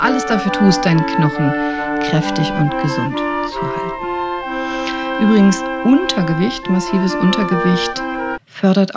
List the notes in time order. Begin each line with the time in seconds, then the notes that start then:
0.00 D4 A4 D5 F#5
0.23 C#4
0.43 B3 D4 G5
0.86 C#4 E4 A4 A5
1.30 D4 F#5
1.76 D3
2.20 G3 B4 G5
2.64 C4 E4 C5
2.88 A5
3.08 D4 F4 D5 A#5
3.51 E4 G4 C5
3.98 F4 A5
4.41 C4 E4 G5
6.61 F4 A5
6.85 E4
7.06 D4 D5
7.26 C4
7.49 A#3 G5
7.92 C4 E4 C5
8.18 A#4